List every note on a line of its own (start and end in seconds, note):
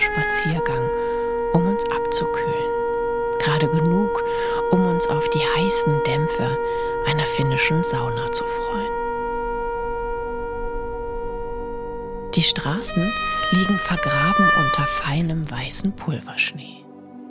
0.00 0.54 G#4
0.55 12.86 A#4
12.86 13.93 D#5
13.96 15.03 D5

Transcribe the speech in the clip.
Spaziergang, um uns abzukühlen gerade genug, um uns auf die heißen Dämpfe einer finnischen Sauna zu freuen. Die Straßen liegen vergraben unter feinem weißen Pulverschnee.